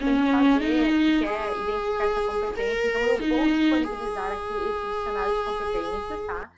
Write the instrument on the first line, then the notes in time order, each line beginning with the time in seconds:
viola
0.00 C#4
0.60 D#4
1.25 G#4
2.56 A#4
3.20 D#4
3.84 G#4